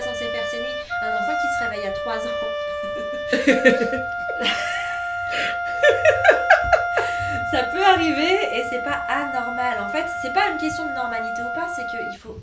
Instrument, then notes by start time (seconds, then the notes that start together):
clarinet
0.00 D5
0.89 F5
1.73 D5
3.48 F5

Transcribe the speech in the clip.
censé faire ses nuits. Un enfant qui se réveille à 3 ans. ça peut arriver et c'est pas anormal. En fait, c'est pas une question de normalité ou pas, c'est qu'il faut